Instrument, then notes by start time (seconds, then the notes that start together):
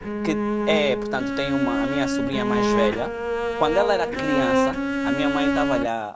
cello
0.03 G#3
1.18 C#4
2.32 G#3
2.95 A#3
4.15 C4
4.74 C#4